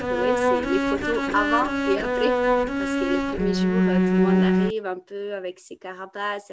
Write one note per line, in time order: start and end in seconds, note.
0.00 0.63 B3
0.63 0.97 C#4
1.01 1.15 D4
1.15 1.31 C#4
1.32 1.65 D4
1.65 1.99 C#4
2.01 2.67 B3
2.67 3.34 C#4
3.37 4.70 F#3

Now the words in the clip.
Chloé, c'est les photos avant et après. Parce que les premiers jours, euh, tout le monde arrive un peu avec ses carapaces,